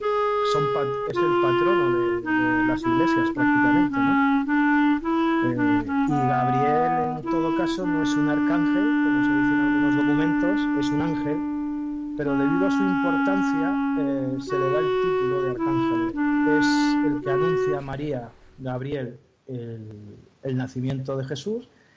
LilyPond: \new Staff \with { instrumentName = "clarinet" } { \time 4/4 \tempo 4 = 108 gis'2 f'2 | dis'4 e'4 d'4 cis'4 | d'4 e'4 d'8 cis'8 b4~ | b4 e'4 d'2~ |
d'1~ | d'2 cis'2~ | cis'2 fis'2 | e'4 d'2 fis'4 | }